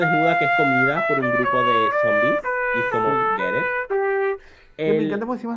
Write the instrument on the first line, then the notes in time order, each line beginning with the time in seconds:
trumpet
0.00 F5
0.95 E5
1.21 D5
1.44 C#5
1.92 D5
2.44 B4
2.91 A4
3.38 B4
3.90 G4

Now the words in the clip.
desnuda que es comida por un grupo de zombies. Y es como, Sí. get it. Que me El- encanta porque encima